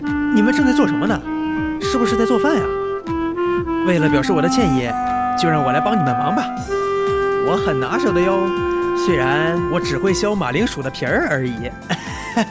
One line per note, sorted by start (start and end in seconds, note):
0.00 1.21 D4
1.21 1.80 D#4
1.80 3.01 G4
3.03 3.34 E4
3.34 3.63 F4
3.63 3.93 E4
3.95 4.21 D4
4.21 4.82 C4
4.83 6.65 B3
6.67 7.88 G4
7.89 10.31 F4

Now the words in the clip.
你们正在做什么呢？是不是在做饭呀？为了表示我的歉意。就让我来帮你们忙吧，我很拿手的哟。虽然我只会削马铃薯的皮儿而已。